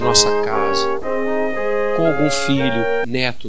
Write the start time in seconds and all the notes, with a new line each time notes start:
0.00 G#3 D#4 G#4 C5
0.49 A#3 C#4 G4 C#5
1.02 C4 G#4 D#5
1.25 D#4
1.52 G#3 G#4 C5
2.03 C#4 C#5 F5
2.56 A#3 A#4 G5